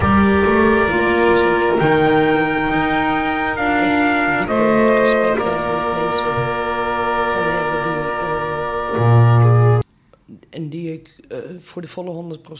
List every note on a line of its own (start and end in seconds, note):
0.00 0.44 G3
0.00 0.90 G4
0.00 4.48 A#4
0.00 1.76 D5
0.45 0.89 A3
0.89 1.79 A#3
0.89 1.78 F4
1.78 2.69 D#3
1.78 3.55 D#4
1.78 3.56 G5
2.69 3.57 D#4
3.55 4.47 D4
3.55 9.82 F4
3.55 4.46 F5
4.47 5.37 A3
4.47 5.37 C5
4.47 5.36 D#5
5.37 8.96 A#3
5.37 9.40 A#4
5.37 9.82 D5
8.97 9.82 A#2
9.42 9.82 G#4